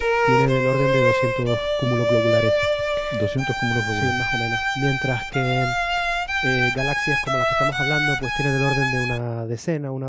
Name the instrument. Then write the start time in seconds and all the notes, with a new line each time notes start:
violin
0.00 A#4
0.48 C5
1.46 D5
3.37 G5
5.33 F5
6.27 G5
6.77 G#5
7.26 E5
7.72 F#5
8.22 G#5